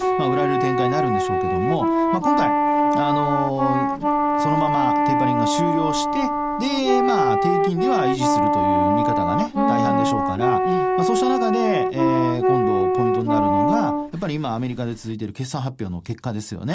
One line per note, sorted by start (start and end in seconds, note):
0.00 1.76 F#4
1.76 2.18 E4
2.18 3.51 D4
3.53 3.97 C#4
3.98 6.82 D4
6.82 7.70 G4
7.72 8.16 F#4
8.16 9.48 D4
9.51 10.36 C#4
10.36 11.91 F#4
11.93 12.37 E4
12.37 13.22 F#4
13.22 14.11 D4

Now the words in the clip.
まあ、売られる展開になるんでしょうけども、まあ、今回、あの、そのままテーパリングが終了して、で、まあ、低金利は維持するという見方がね、大半でしょうから、うん、まあ、そうした中で、えー、今度ポイントになるのが、やっぱり今アメリカで続いている決算発表の結果ですよね。